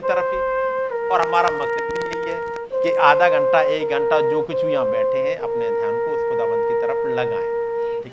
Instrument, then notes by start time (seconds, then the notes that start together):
horn
0.01 C5
0.90 A#4
2.71 C5
3.79 A#4
4.49 C5
5.39 A#4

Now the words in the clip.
तरफ़ ही। और हमारा मकसद भी यही है कि आधा घंटा एक घंटा जो कुछ भी यहाँ बैठे हैं अपने ध्यान को उस खुदाबंद की तरफ़ लगाएँ। ठीक